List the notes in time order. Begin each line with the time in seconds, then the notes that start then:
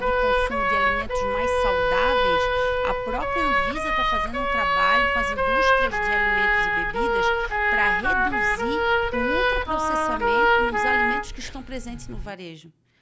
0.00 B4
0.49 C#5
1.09 B4
3.20 C#5
3.74 D#5
4.33 C#5
5.36 C5
5.91 G#4
6.94 A#4
7.50 G#4
8.03 F#4
8.31 G#4
8.58 A#4
9.11 B4
9.66 D#4
10.20 A#4
10.72 G#4